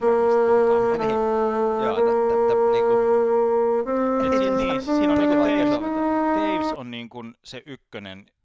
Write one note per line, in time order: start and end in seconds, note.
0.00 0.97 A#3
0.97 1.94 A3
1.94 3.84 A#3
3.84 4.81 C4
4.86 5.80 D4
5.80 6.76 D#4